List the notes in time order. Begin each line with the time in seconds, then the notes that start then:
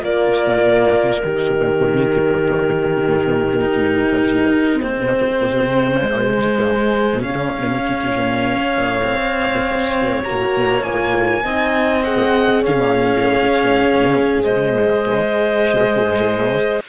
0.00 A#3 F4 A#4 D5
1.23 D#3 G4 D#5
3.60 D#4
4.80 C4 G#4 C5
6.00 G#3
7.20 C#4 C#5 F5
9.03 C4
10.22 A#3 F#4 A#5
10.83 F4 G#5
11.43 C4 D#4 D#5
12.03 G#4 F#5
12.61 C#4 C#5 F5
14.43 G#3 C5 D#5